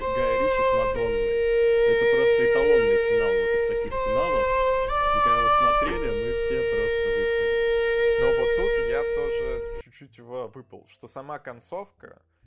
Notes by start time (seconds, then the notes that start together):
0.00 C5
0.95 A#4
3.90 C5
4.89 D5
5.90 A#4